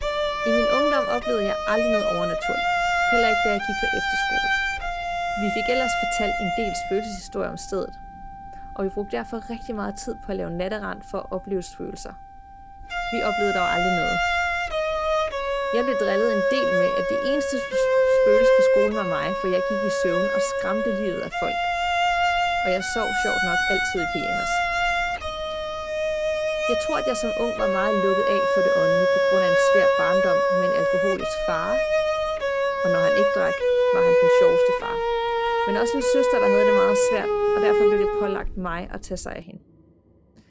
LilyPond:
\new Staff \with { instrumentName = "violin" } { \time 4/4 \tempo 4 = 50 d''4 dis''4 f''4 g''4 | f''2 g''2~ | g''2~ g''8. f''4~ f''16~ | f''16 dis''8 cis''2 c''4 cis''16~ |
cis''4.~ cis''16 f''4~ f''16 fis''4 | f''4 dis''2 cis''4~ | cis''2 dis''4 cis''4 | b'4 ais'4 b'4 gis'4 | }